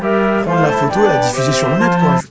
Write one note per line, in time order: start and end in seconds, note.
0.00 0.44 G3
0.00 0.46 G4
0.00 0.46 A#4
0.00 0.46 E5
0.44 0.88 A3
0.44 0.68 F4
0.44 0.87 C5
0.44 0.68 F5
0.68 0.93 E4
0.68 0.89 A5
0.87 1.32 D5
0.87 1.34 G5
0.94 1.36 B3
0.94 1.33 D4
1.33 1.79 C4
1.33 1.77 G4
1.33 2.20 C5
1.33 1.79 E5
1.78 2.20 F3
1.78 2.00 F4
1.78 2.20 A5
2.01 2.20 E4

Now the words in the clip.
prendre la photo et la diffuser sur le net, quoi.